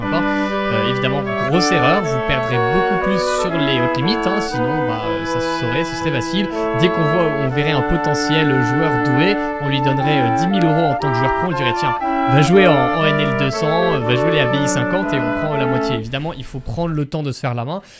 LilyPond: <<
  \new Staff \with { instrumentName = "flute" } { \time 4/4 \tempo 4 = 120 d''2~ d''8 e''8 fis''4 | e''4 fis''4 d''4 e''4 | fis''2 gis''2~ | gis''4 e''2 fis''4~ |
fis''2. a''4 | g''4 f''4 ais''4 a''4 | g''4 f''4 e''2 | d''2 e''2 | }
  \new Staff \with { instrumentName = "oboe" } { \time 4/4 b'2~ b'8 cis''8 d''4 | cis''2~ cis''8 b'16 a'16 gis'4 | cis''4 b'2.~ | b'4 cis''2 a'4~ |
a'1~ | a'2 g'4 c''8 d''8 | e''4 d''2 cis''4 | a'2 b'4 a'4 | }
  \new Staff \with { instrumentName = "clarinet" } { \time 4/4 d'4 g'2 a'4~ | a'4 fis'2 e'4~ | e'4 dis'4 e'2~ | e'2. d'4~ |
d'1 | e'4 d'4 g'4 f'4 | e'4 a'4 ais'4 a'8 g'8 | fis'4 d'2 cis'4 | }
  \new Staff \with { instrumentName = "bassoon" } { \time 4/4 g2. d'4 | a4 ais4 b4 cis'8 b8 | a4 b4 e2~ | e4 a2 d4~ |
d2 d'2 | cis'4 d'4 e'4 f'4 | cis'4 d'4 g4 a4 | d4 fis4 gis4 a4 | }
>>